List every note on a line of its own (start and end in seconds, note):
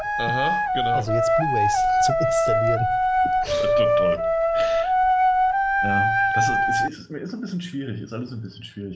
0.00 0.66 G#5
0.66 1.01 F#5
1.06 1.40 E5
1.40 1.74 G#5
1.74 2.08 F#5
2.08 2.76 E5
2.76 3.45 F#5
3.46 4.15 D5
4.16 4.83 E5
4.83 5.52 F#5
5.52 6.88 G5